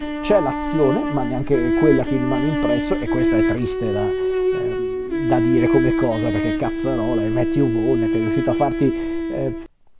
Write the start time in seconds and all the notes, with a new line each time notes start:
0.00 D4
1.52 E4
2.05 D4
3.06 E4
3.58 F#4
5.10 E4
6.10 D#4
6.62 E4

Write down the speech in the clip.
c'è l'azione, ma neanche quella ti rimane impresso, e questa è triste da, eh, da dire come cosa, perché cazzarola, è Matthew Vaughn che è riuscito a farti... Eh,